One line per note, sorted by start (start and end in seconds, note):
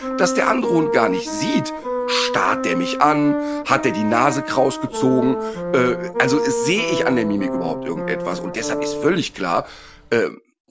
0.00 0.61 C4
0.61 1.22 A#3
1.24 1.82 D#4
1.82 2.43 B3
2.43 3.03 C4
3.03 3.64 D4
3.68 4.90 D#4
4.91 5.52 A3
5.54 6.13 F3
6.13 6.74 A#3
6.74 7.36 E3
7.36 7.93 C3
7.93 8.55 F3
8.59 9.20 D3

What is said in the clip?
dass der andere Hund gar nicht sieht, starrt der mich an? Hat der die Nase kraus gezogen? Äh, also sehe ich an der Mimik überhaupt irgendetwas? Und deshalb ist völlig klar, äh,